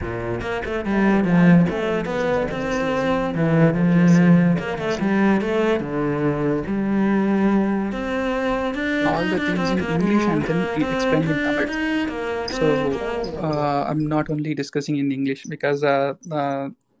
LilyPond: \new Staff \with { instrumentName = "cello" } { \time 4/4 \tempo 4 = 144 ais,4 ais8 a8 g4 f4 | a4 b4 c'2 | e4 f2 ais8 a8 | g4 a4 d2 |
g2. c'4~ | c'4 d'4 dis'8 d'8 c'8 ais8 | gis4 ais4 c'4 d'4 | dis'4 ais4 c'4 ais4 | }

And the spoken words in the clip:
Okay, I don't have any questions. I was just listening to what you're saying, but mostly all the things in English and then explaining in Tamil. So. Uh, I'm not only discussing in English because uh, uh,